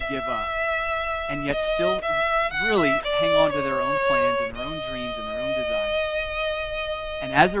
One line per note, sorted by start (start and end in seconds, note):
0.00 1.50 E5
1.51 2.01 D#5
2.01 2.50 E5
2.50 2.76 F#5
2.76 3.02 E5
3.04 3.50 D5
3.50 4.51 C#5
4.55 7.57 D#5